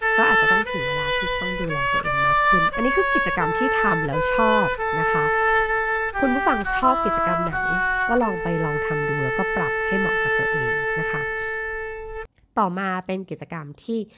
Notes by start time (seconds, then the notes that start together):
0.01 A4
0.65 B4
1.69 C#5
2.04 D5
2.72 C#5
3.39 A4
4.12 B4
4.77 A4
6.13 G4
6.64 F#4
6.82 E4
7.51 F#4
8.20 A4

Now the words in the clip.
ก็อาจจะต้องถึงเวลาที่ต้องดูแลตัวเองมากขึ้น อันนี้คือกิจกรรมที่ทำแล้วชอบนะคะคุณผู้ฟังชอบกิจกรรมไหนก็ลองไปลองทำดูแล้วก็ปรับให้เหมาะกับตัวเองนะคะต่อมาเป็นกิจกรรมที่